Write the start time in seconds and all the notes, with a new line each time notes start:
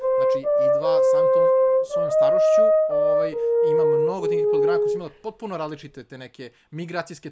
0.00 C5
0.43 D5
0.82 C5
1.89 D5
2.09 D#5
2.90 D5
3.32 A#4
4.19 G#4